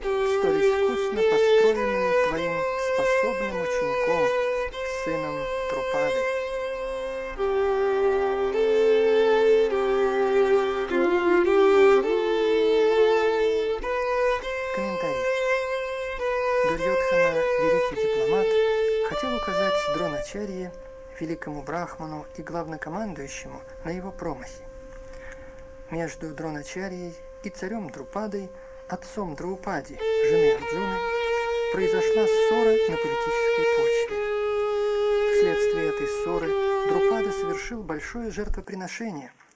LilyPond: \new Staff \with { instrumentName = "violin" } { \time 4/4 \tempo 4 = 51 g'4 a'8 b'8 c''4 b'4 | c''2~ c''16 g'4 a'8.~ | a'16 g'4 f'8 g'8 a'4. b'16~ | b'16 c''4. b'8 c''8 b'8 a'8.~ |
a'16 d''4 c''2~ c''8.~ | c''1~ | c''4. a'8 ais'4 a'4 | ais'4 gis'2 g'4 | }